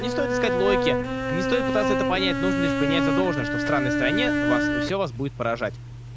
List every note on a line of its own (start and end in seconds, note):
0.00 1.05 B3
1.05 2.14 C4
2.16 3.24 C#4
3.24 4.88 D4